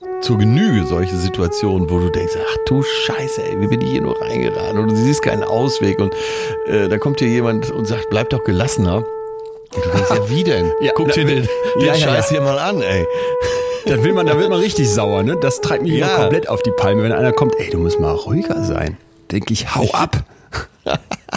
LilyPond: \new Staff \with { instrumentName = "horn" } { \time 4/4 \tempo 4 = 102 fis'2~ fis'8 gis'8 a'4~ | a'1~ | a'1~ | a'1~ |
a'8 b'4 a'2 b'8~ | b'8 cis''4 b'2 a'8~ | a'4 gis'8 a'8 b'8 gis'8 a'4 | b'4 a'4 gis'4 e'4 | }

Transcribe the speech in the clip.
zur Genüge solche Situationen, wo du denkst, ach du Scheiße, ey, wie bin ich hier nur reingeraten und du siehst keinen Ausweg und äh, da kommt dir jemand und sagt, bleib doch gelassener. Und du denkst, ja, wie denn? Ja, Guck da- dir den, den Ja, ja, Scheiß ja. hier mal an, ey. Dann will man, dann wird man richtig sauer, ne? Das treibt mich immer komplett auf die Palme, wenn einer kommt, ey, du musst mal ruhiger sein. Denke ich, hau ab.